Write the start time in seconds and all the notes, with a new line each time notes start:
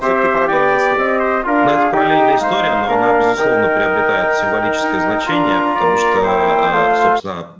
0.00 C4 G4 C5 E5
0.47 B3 D5 G5
0.96 C4 D#5
1.19 C5
1.43 D4 F4 A#4 F5
1.69 G#4
1.92 D#4 G4 G5
2.39 G#3 C5 F5
2.87 A#3 D4 A#4
3.36 D#3 D#4 G5
4.81 D#4
5.26 D4 F4 A#5
5.74 D5
5.80 A#3
6.23 E4 C5 G5
6.70 A3 F4 F5